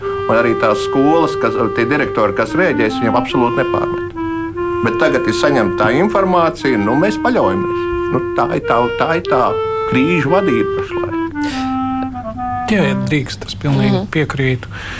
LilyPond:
\new Staff \with { instrumentName = "clarinet" } { \time 4/4 \tempo 4 = 146 g'1~ | g'2 dis'8 d'8 c'4 | f'2 e'4 f'4~ | f'1 |
dis'2 f'2~ | f'4 ais'4. g'8 a'4~ | a'4 g'4. f'8 e'8 d'8 | c'4. b16 a16 b4 g4 | }